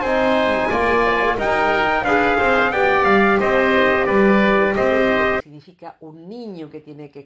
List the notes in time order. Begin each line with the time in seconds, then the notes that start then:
0.00 C4 D#4 C5 G#5
0.69 A#3 F4 D5
1.37 D#4 A#4 G5
2.04 D4 G#4 B4 F5
2.37 C4 C5
2.71 B3 G4 D5 G5
3.04 G3 F5
3.39 C4 C5 D#5
4.06 G3 B4 D5
4.75 C4 C5 D#5